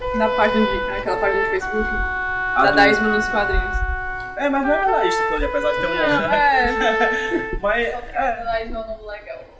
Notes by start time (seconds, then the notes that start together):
0.00 B4
1.05 A4
1.59 F#4
4.62 G4
4.86 A4
5.40 B4
6.52 A4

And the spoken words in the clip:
Da página de. aquela página de Facebook. A do- Dadaísmo nos quadrinhos. É, mas não é dadaísta aquilo ali, apesar de ter um nome. Não, é. mas. É, Dadaísmo é um nome legal.